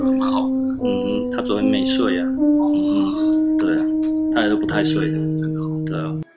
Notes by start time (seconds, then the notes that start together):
0.00 C4
0.80 B3
1.59 C4
2.37 D4
3.11 D#4
4.67 D#3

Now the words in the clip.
蛮好的。嗯哼，他昨天没睡啊。嗯哼，对啊，他也都不太睡的，真的。对啊，